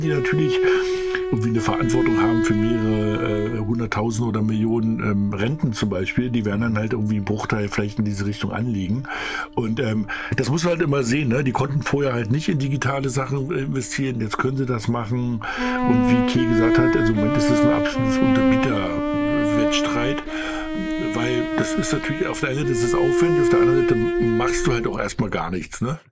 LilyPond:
\new Staff \with { instrumentName = "viola" } { \time 4/4 \tempo 4 = 77 fis'2 e'2~ | e'4 d'2.~ | d'1~ | d'1~ |
d'1 | b4 e'4 d'4 c'4 | d'2 dis'2~ | dis'4 f'2. | }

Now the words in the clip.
die natürlich irgendwie eine Verantwortung haben für mehrere äh, hunderttausend oder Millionen ähm, Renten zum Beispiel, die werden dann halt irgendwie einen Bruchteil vielleicht in diese Richtung anliegen. Und ähm, das muss man halt immer sehen, ne? Die konnten vorher halt nicht in digitale Sachen investieren, jetzt können sie das machen. Und wie Key gesagt hat, also im Moment ist es ein absolutes Unterbieterwettstreit, weil das ist natürlich, auf der einen Seite ist es aufwendig, auf der anderen Seite machst du halt auch erstmal gar nichts, ne?